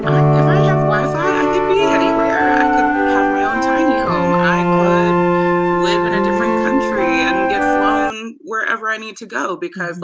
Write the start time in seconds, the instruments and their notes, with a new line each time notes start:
0.00 double bass D3, clarinet A3, saxophone F#4, flute D5
1.19 double bass D4, clarinet F#4, saxophone A4
1.77 double bass C#4, clarinet E4, flute E5
2.34 double bass C4, clarinet D4, flute F#5
2.91 double bass B3, saxophone G4, flute G5
3.48 double bass C4, clarinet E4, saxophone C5
4.07 double bass F3, clarinet F4, flute A5
6.09 double bass G3
6.35 double bass A3
6.94 double bass C4, clarinet E4, flute G5
7.53 double bass B3, clarinet D4, saxophone D5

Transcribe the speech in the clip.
I if I have Wi-Fi, I could be anywhere. I could have my own tiny home. I yep. could live in a different country and get flown wherever I need to go because mm-hmm.